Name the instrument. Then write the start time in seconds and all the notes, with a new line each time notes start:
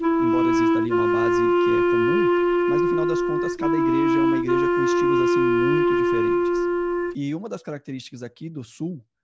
clarinet
0.00 E4
0.87 F4
3.58 E4
4.44 F4